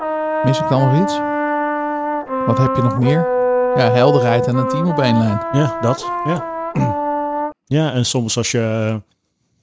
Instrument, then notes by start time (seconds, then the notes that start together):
trombone
0.00 D#4
0.76 D4
2.26 C4
3.02 B3
4.52 C4
4.87 D4
5.25 E4
6.01 F4
6.38 E4
6.78 D4